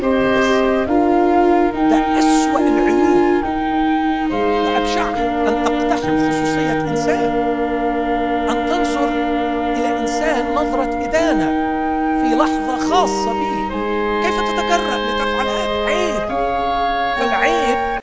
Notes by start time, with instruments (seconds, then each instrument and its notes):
0.00 tuba C4, viola G4, oboe C5, flute D#5
0.86 tuba D4, viola F4, oboe A#4, flute F5
1.72 tuba D#4, viola D#4, flute G5
2.56 tuba D4, viola F4, flute G#5
3.42 tuba D#4, viola D#4, flute G5
4.29 tuba G#3, oboe C5, flute F5
5.14 tuba A#3, viola D4, oboe A#4
6.00 tuba D#3, viola D#4, flute G5
6.84 tuba A#3, viola D4, flute F5
11.14 viola D#4, tuba D#4, flute G5
12.85 tuba G3, flute A#5
13.69 tuba G#3, oboe C5, flute G#5
15.42 viola G#4, flute D#5
16.28 tuba C#4, oboe C#5, flute F5
17.14 tuba A#3, viola A#4, flute G5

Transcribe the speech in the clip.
مجسدا. ده أسوأ العيوب وأبشعها أن تقتحم خصوصية إنسان أن تنظر إلى إنسان نظرة إدانة في لحظة خاصة به. كيف تتجرأ لتفعل هذا؟ عيب. فالعيب